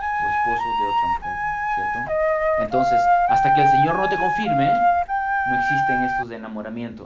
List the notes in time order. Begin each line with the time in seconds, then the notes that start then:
0.00 G#5
0.58 A#5
1.21 G#5
2.07 D#5
2.71 F5
3.27 G5
3.85 G#5
4.45 F5
5.07 G5